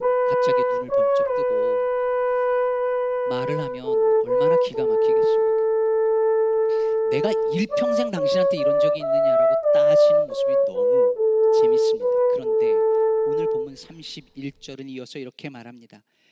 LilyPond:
\new Staff \with { instrumentName = "horn" } { \time 4/4 \tempo 4 = 140 b'2 cis''4 b'4~ | b'1~ | b'4 a'4 b'4 a'4~ | a'1~ |
a'2 d''4 cis''4 | d''4 e''4. d''4. | cis''4 b'4 a'2 | b'4 a'2. | }